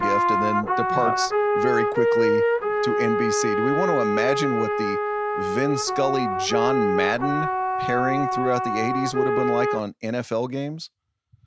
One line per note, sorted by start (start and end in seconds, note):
0.00 0.63 F4
0.67 1.30 F#4
1.30 1.94 G#4
1.94 2.60 A#4
2.61 5.86 G#4
5.86 6.49 F#4
6.49 7.14 G#4
7.20 9.13 F#4
9.13 9.79 G#4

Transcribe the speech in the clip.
gift, and then departs yeah. very quickly to NBC. Do we want to imagine what the Vin Scully John Madden pairing throughout the 80s would have been like on NFL games?